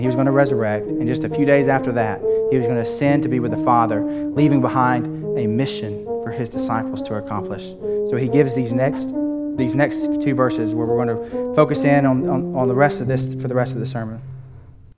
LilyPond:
\new Staff \with { instrumentName = "tuba" } { \time 4/4 \tempo 4 = 138 dis'4 gis4 dis4 ais4 | c'8 ais8 a4 ais4 dis4 | dis'4 d'4 dis'4 dis4 | gis2 ais4 c'4 |
cis'4 fis4 gis4 ais4 | c'4 d'4 dis'4 d'4 | dis'4 ais4 b4 c'4 | f4 g4 c2 | }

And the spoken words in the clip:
he was going to resurrect. And just a few days after that, he was going to ascend to be with the Father, leaving behind a mission for his disciples to accomplish. So he gives these next, these next two verses where we're going to focus in on, on, on the rest of this for the rest of the sermon.